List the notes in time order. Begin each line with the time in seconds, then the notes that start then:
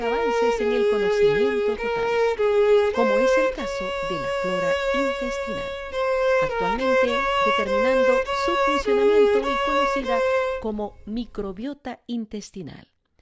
0.00 A#4
0.58 G#4
1.78 A#4
2.37 G#4
2.93 C5
3.57 C#5
5.91 C5
6.49 A#4
6.79 C5
7.07 C#5
7.66 C5
8.25 C#5
8.84 G#4
9.43 C#5
10.04 C5